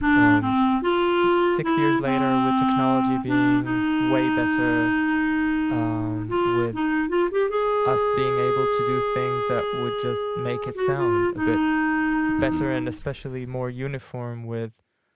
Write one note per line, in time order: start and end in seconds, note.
0.01 0.41 D4
0.41 0.81 C4
0.82 1.62 F4
1.62 2.03 E4
2.03 3.25 C4
3.25 3.63 D4
3.63 6.26 D#4
6.28 6.68 F4
6.72 7.09 D#4
7.09 7.29 F4
7.31 7.49 G4
7.49 10.74 G#4
10.74 10.95 F#4
10.95 11.34 F4
11.34 12.96 D#4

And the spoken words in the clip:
Um, six years later, with technology being way better, um, with us being able to do things that would just make it sound a bit better and especially more uniform with